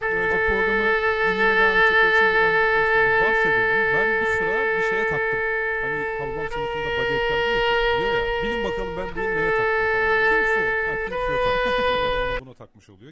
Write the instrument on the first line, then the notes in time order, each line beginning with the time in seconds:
oboe
0.01 A4
6.50 A#4
9.16 A4
11.10 B4